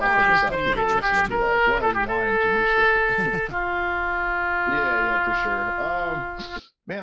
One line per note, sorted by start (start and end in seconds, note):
0.00 0.51 G4
0.51 0.76 C5
0.76 1.01 A4
1.01 1.27 G4
1.30 1.81 A#4
1.81 1.93 A4
1.93 2.06 G4
2.07 3.50 A4
3.51 6.59 F4